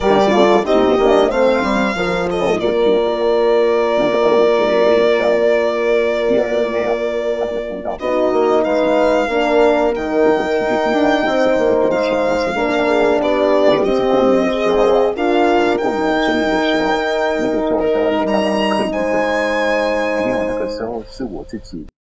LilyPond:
<<
  \new Staff \with { instrumentName = "violin" } { \time 4/4 \tempo 4 = 92 d''4 dis''4 f''4. dis''8 | d''1~ | d''1~ | d''16 dis''4 f''2 g''8.~ |
g''2~ g''16 f''4.~ f''16~ | f''16 d''4 dis''2 f''8.~ | f''16 g''2. ais'8. | ais''4 gis''2. | }
  \new Staff \with { instrumentName = "horn" } { \time 4/4 ais'8 a'8 g'4 c''4 ais'8 a'8 | ais'1~ | ais'1~ | ais'16 fis'4 b'4 ais'4.~ ais'16~ |
ais'4~ ais'16 c''2 ais'8 gis'16~ | gis'16 g'2 c''4 ais'8.~ | ais'1~ | ais'4 c''2. | }
  \new Staff \with { instrumentName = "horn" } { \time 4/4 g'8 f'8 dis'8 d'8 c'4 f'4~ | f'1~ | f'1~ | f'16 dis'2 d'4 dis'8.~ |
dis'2.~ dis'16 d'8.~ | d'4~ d'16 c'4 gis'4 f'8.~ | f'16 dis'2.~ dis'8.~ | dis'1 | }
  \new Staff \with { instrumentName = "bassoon" } { \time 4/4 g4 c'8 ais8 a8 g8 f4 | ais1~ | ais1~ | ais16 b8 ais8 gis4 ais4 dis8.~ |
dis16 dis'8 d'8 c'8 ais8 gis4 ais8.~ | ais16 b4 c'2 d'8.~ | d'16 dis'2.~ dis'8. | g4 gis2. | }
>>